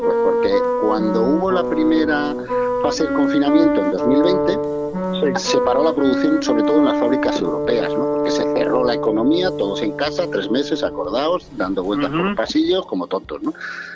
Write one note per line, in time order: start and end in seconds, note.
0.00 0.50 A#3
0.50 0.97 B3
0.97 1.46 F#3
1.46 2.45 B2
2.46 2.96 B3
2.96 3.44 C#4
3.44 3.94 D4
3.96 4.92 D3
4.92 5.41 F#3
5.44 5.93 B3
5.95 6.43 C#4
6.43 7.41 D4
7.41 11.38 D3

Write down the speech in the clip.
Pues porque cuando hubo la primera fase del confinamiento en 2020, se paró la producción, sobre todo en las fábricas europeas, ¿no? Porque se cerró la economía, todos en casa, tres meses, acordados, dando vueltas por los pasillos como tontos, ¿no?